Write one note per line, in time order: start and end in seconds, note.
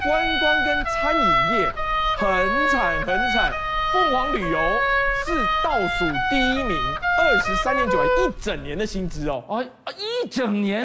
0.00 0.84 F#5
0.84 1.72 E5
1.76 2.17 D#5
2.17 3.05 C#5
3.07 3.51 F#5
3.51 4.38 D#5
4.41 5.25 C#5
5.25 5.69 D#5
5.69 6.13 F5
6.13 6.55 F#5
6.55 6.99 D#5
7.01 7.43 F5
7.43 7.65 D#5
7.65 7.86 C#5
7.86 8.30 B4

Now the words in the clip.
观光跟餐饮业很惨很惨，凤凰旅游是倒数第一名，二十三点九万一整年的薪资哦，哦，一整年？